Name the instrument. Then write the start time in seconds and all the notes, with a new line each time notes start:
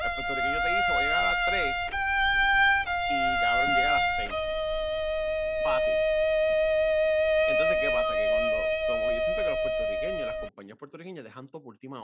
violin
0.00 F5
1.91 G5
2.85 F5
4.30 D#5